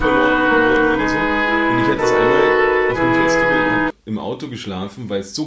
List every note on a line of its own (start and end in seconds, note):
0.00 0.48 B3
0.00 1.47 D#4
0.00 0.97 F#4
0.00 3.90 B4
0.49 0.98 A#3
0.97 1.97 G#3
0.97 1.95 G#4
1.47 1.96 E4
1.97 2.94 D#3
1.97 2.96 F#4
1.97 2.94 A4
2.94 3.90 E3
2.94 3.45 E4
2.94 3.90 G#4
3.46 3.90 D#4